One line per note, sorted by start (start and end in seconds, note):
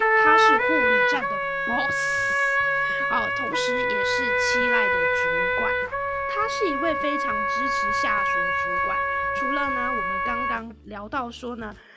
0.00 0.59 A4
0.59 1.18 B4
1.20 3.52 C#5
3.52 5.87 B4
5.90 10.58 C#5